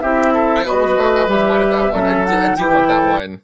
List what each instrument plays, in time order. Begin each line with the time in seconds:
0.00 bassoon C4, clarinet E4, oboe G4, flute E5
0.33 oboe A4
0.64 bassoon B3, clarinet F#4, oboe B4, flute D#5
0.97 bassoon A3
1.27 bassoon G3, clarinet G4, flute E5
1.93 bassoon F#3, clarinet C#4, oboe A4
2.25 clarinet D#4, flute F#5
2.56 bassoon E3, clarinet E4, oboe G4, flute G5
2.87 oboe A4